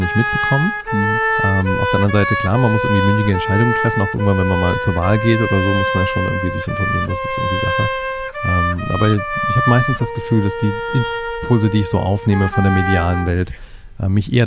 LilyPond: \new Staff \with { instrumentName = "oboe" } { \time 4/4 \tempo 4 = 144 gis'2 a'2 | b'4 cis''4 b'2 | a'2 b'2 | c''1 |
d''4 c''2. | d''4 dis''4 d''2 | ais'1~ | ais'4. gis'8 g'2 | }